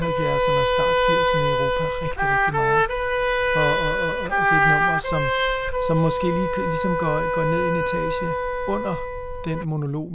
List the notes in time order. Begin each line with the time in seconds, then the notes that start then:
0.00 B4
2.16 G4
2.52 A4
2.88 B4
4.30 G4
5.04 C5
5.72 B4